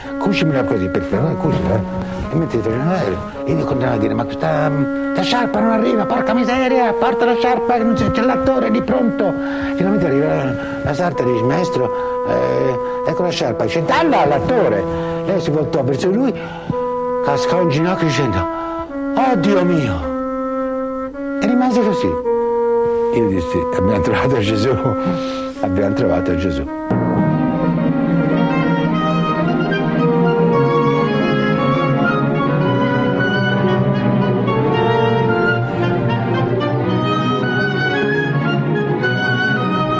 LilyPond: \new Staff \with { instrumentName = "bassoon" } { \time 4/4 \tempo 4 = 54 cis'4 fis4 gis4 cis4 | cis'4 c'4 ais4 c'4 | cis'2 b2 | e2. b4 |
e'4 cis'4 c'4 cis'8 b8 | ais4 b4 c'4 cis'4 | dis'4 cis'4 gis4 ais4 | c'4 cis'4 g4 a4 | }